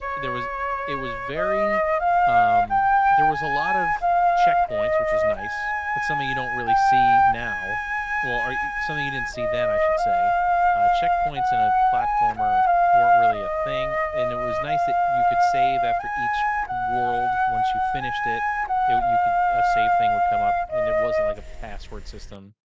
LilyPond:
\new Staff \with { instrumentName = "flute" } { \time 4/4 \tempo 4 = 90 cis''2 dis''4 f''4 | g''4 gis''4 f''4 dis''4 | gis''2 g''4 gis''4~ | gis''2 dis''4 f''4~ |
f''4 fis''4 gis''8 fis''8 f''4 | dis''2 f''2 | gis''4 fis''2 gis''4 | fis''8 f''2~ f''8 dis''4 | }